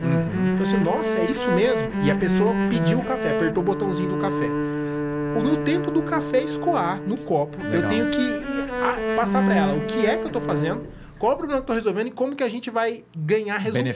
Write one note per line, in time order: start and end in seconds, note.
0.00 0.27 E3
0.32 0.58 F#3
0.58 0.85 G3
0.85 1.35 A3
1.35 1.61 B3
1.61 1.88 A3
1.92 2.19 G3
2.20 2.47 F#3
2.47 2.72 G3
2.72 2.99 E3
3.03 3.53 A3
3.53 7.59 D3
7.60 8.42 D4
8.42 8.68 C#4
8.68 8.95 B3
8.95 9.21 A3
9.21 9.73 G3
9.73 10.27 A3
10.30 10.84 D3